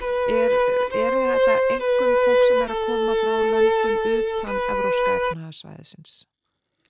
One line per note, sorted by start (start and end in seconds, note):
0.00 0.90 B4
0.90 1.80 C5
1.80 2.67 B4
2.67 4.46 A4
4.47 5.34 B4